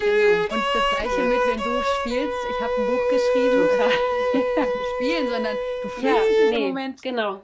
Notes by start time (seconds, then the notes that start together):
0.00 G#4
0.50 C#5
1.04 B4
1.57 C#5
2.10 B4
6.02 A4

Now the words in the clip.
Genau. Und das gleiche ja. mit, wenn du spielst, ich habe ein Buch geschrieben, Total. Also nicht spielen, sondern du fühlst ja, es in nee, dem Moment, genau.